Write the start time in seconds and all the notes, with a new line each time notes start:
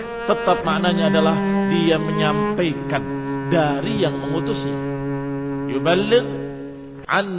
0.00 A#3
0.64 G3
1.93 G#3
2.57 C#3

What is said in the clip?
tetap maknanya adalah dia menyampaikan dari yang mengutusnya. Yuballigh an